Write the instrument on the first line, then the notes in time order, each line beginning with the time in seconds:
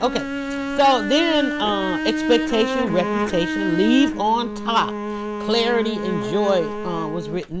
cello
0.00 C#4
0.81 D4
1.68 D#4
2.50 C4
2.87 G#3
3.29 D#4
4.12 G#3